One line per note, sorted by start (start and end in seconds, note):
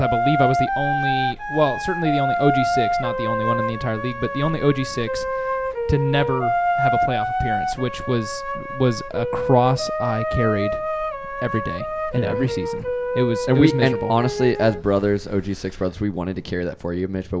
0.00 0.66 F5
0.66 1.33 G5
1.38 2.03 G#5
2.03 3.02 F5
3.02 3.70 C5
3.70 5.05 C#5
5.05 5.73 C5
5.73 6.40 A#4
6.40 7.07 F5
7.07 7.74 F#5
7.76 9.11 C#5
9.12 9.76 B4
9.76 11.11 D#5
11.11 11.78 C#5
11.78 12.11 D#5
12.12 12.45 B4
12.46 12.80 A#4
12.83 13.48 B4
13.48 14.16 A#4
14.16 14.83 G#4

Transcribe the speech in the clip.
I believe I was the only, well, certainly the only OG6, not the only one in the entire league, but the only OG6 to never have a playoff appearance, which was was a cross I carried every day and Yeah. every season. It was And it we was and miserable. honestly, as brothers, OG six brothers, we wanted to carry that for you, Mitch, but